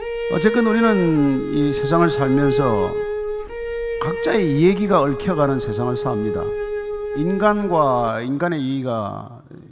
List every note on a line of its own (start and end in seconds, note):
0.00 1.15 A#4
1.15 3.46 G#4
3.48 4.64 A#4
4.64 8.08 G#4